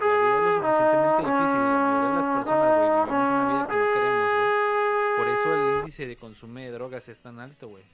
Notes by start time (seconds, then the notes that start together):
0.00 G#4
0.62 D#4
1.23 C#4
2.45 D#4
3.08 C#4
3.69 G#4